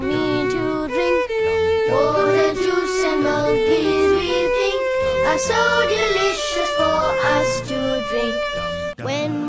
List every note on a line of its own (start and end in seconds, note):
0.01 0.86 F#4
0.88 1.27 B4
1.27 2.12 A4
2.15 2.54 G4
2.54 3.39 F#4
3.45 3.83 A4
3.83 4.26 G4
4.26 4.68 B4
4.68 5.53 C5
5.53 5.96 D5
5.96 6.36 E5
6.36 7.00 D5
7.00 7.64 C5
7.67 8.93 D5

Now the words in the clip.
me to drink. Water, juice, and milk, these we think are so delicious for us to drink. When